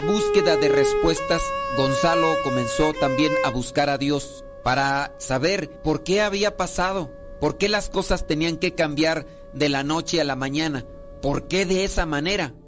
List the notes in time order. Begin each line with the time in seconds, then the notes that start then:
0.00 G#4
1.16 C#5
2.95 C5
3.52 C#5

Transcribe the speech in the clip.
búsqueda de respuestas, Gonzalo comenzó también a buscar a Dios para saber por qué había pasado ¿Por qué las cosas tenían que cambiar de la noche a la mañana? ¿Por qué de esa manera?